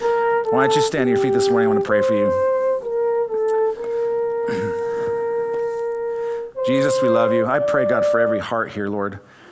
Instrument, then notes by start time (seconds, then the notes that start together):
horn
0.00 A#4
0.44 A4
0.95 G4
1.87 C5
2.81 A#4
3.29 A4
3.76 A#4
6.55 C5
7.50 D5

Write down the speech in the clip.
Why don't you stand on your feet this morning? I want to pray for you. Jesus, we love you. I pray, God, for every heart here, Lord.